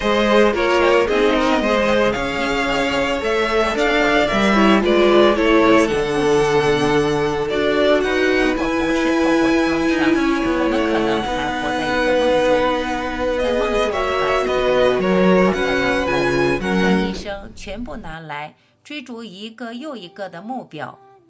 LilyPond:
<<
  \new Staff \with { instrumentName = "violin" } { \time 4/4 \tempo 4 = 112 dis''4 cis''4 dis''2 | f''2 e''4 f''4 | e''4 d''4 cis''4 fis''4~ | fis''2 d''4 fis''4 |
gis''1 | fis''1~ | fis''4 dis''4 e''4 dis''4 | cis''4 fis''4 gis''4 fis''4 | }
  \new Staff \with { instrumentName = "violin" } { \time 4/4 c''4 ais'4 gis'8 ais'8 c''4 | cis''2. d''4~ | d''8 cis''8 b'4 a'2~ | a'2. b'4~ |
b'2. cis''4~ | cis''4 b'2.~ | b'2 cis''4 b'4 | ais'4 b'2 ais'4 | }
  \new Staff \with { instrumentName = "viola" } { \time 4/4 gis'4 f'4 dis'4 gis'4~ | gis'2 a'2 | ais'8 e'8 f'4 e'4 d'4~ | d'2 fis'2 |
e'1~ | e'4 dis'2.~ | dis'4 gis'4 fis'2~ | fis'2 f'4 cis'4 | }
  \new Staff \with { instrumentName = "cello" } { \time 4/4 gis4 ais4 c'4 gis4 | cis'2 a4 d'4 | g4 gis4 a4 d4~ | d2 d'4 dis'4 |
e'2~ e'8 dis'8 cis'8 b8 | a4 b2.~ | b2 ais4 b4 | fis4 cis'4 cis4 fis4 | }
>>